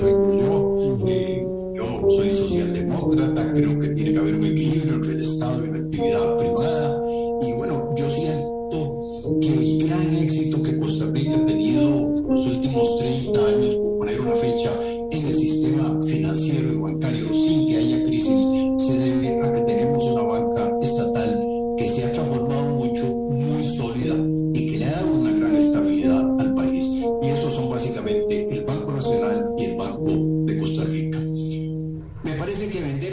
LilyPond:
\new Staff \with { instrumentName = "tuba" } { \time 4/4 \tempo 4 = 60 g4 fis4 g8 f8 dis8 d8 | dis2 ais2~ | ais4~ ais16 dis2 dis'8 d'16~ | d'16 c'8 ais8 gis4 ais4 dis8.~ |
dis4~ dis16 dis'4 c'4 ais8.~ | ais1 | dis4 dis'8 d'8 c'4 ais4 | gis4 ais4 dis2 | }